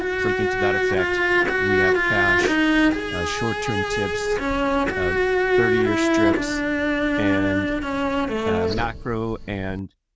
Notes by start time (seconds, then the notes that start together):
0.00 F#4
0.97 F4
1.48 F#4
1.95 F4
2.47 D#4
2.92 G#4
4.39 C#4
4.90 F#4
5.85 E4
6.36 D4
7.82 C#4
8.28 A3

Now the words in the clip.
something to that effect. We have cash, uh, short term TIPS, uh, 30 year strips, and uh, macro and